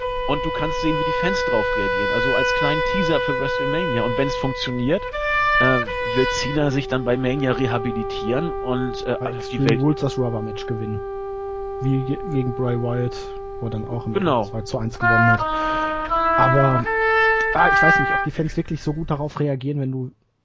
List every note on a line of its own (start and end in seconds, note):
0.00 5.12 B4
5.12 5.85 D5
5.86 6.58 B4
6.58 14.99 G4
15.00 15.37 F4
15.37 16.08 D#4
16.08 16.82 E4
16.84 17.57 A4
17.57 18.30 G4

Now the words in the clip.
und du kannst sehen, wie die Fans drauf reagieren. Also als kleinen Teaser für WrestleMania. Und wenn es funktioniert, äh, wird Cena sich dann bei Mania rehabilitieren und äh, die Welt Rules das Rubber Match gewinnen wie gegen Bray Wyatt, wo er dann auch im genau. 2 zu 1 gewonnen hat. Aber ah, ich weiß nicht, ob die Fans wirklich so gut darauf reagieren, wenn du